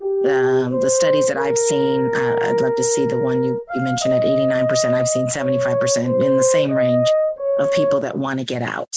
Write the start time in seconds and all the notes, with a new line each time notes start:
0.00 G4
0.70 C5
1.35 A#4
3.68 F5
4.01 D#5
5.37 C#5
6.04 C5
6.68 D#5
7.36 C#5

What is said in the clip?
Um, the studies that I've seen, uh, I'd love to see the one you, you mentioned at 89%. I've seen 75% in the same range of people that want to get out.